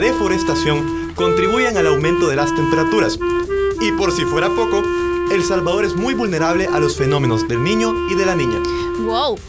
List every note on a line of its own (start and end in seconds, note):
0.00 1.12 E4
1.17 1.73 A4
1.73 2.01 G4
2.01 2.30 F4
2.34 3.17 E4
3.17 3.46 F4
3.46 3.75 G4
3.75 4.01 E4
4.01 6.31 F4
6.34 6.63 E4
6.63 6.92 F4
6.95 7.19 G4
7.19 7.48 E4
7.51 9.24 F4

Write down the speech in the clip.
deforestación contribuyen al aumento de las temperaturas. Y por si fuera poco, El Salvador es muy vulnerable a los fenómenos del niño y de la niña. ¡Wow!